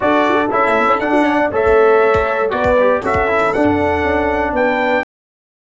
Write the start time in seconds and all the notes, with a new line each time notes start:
0.00 D4 F#4 A4 D5
0.50 C#4 E4 E5
1.00 D4 F#5
1.29 D5
1.51 A3 A4 C#5 E5
2.49 B3 F#4 B4 D5
2.80 G4
3.00 C#4 F#4 A4 E5
3.28 E4
3.53 D4 F#5
4.03 C#4
4.52 B3 B4 G5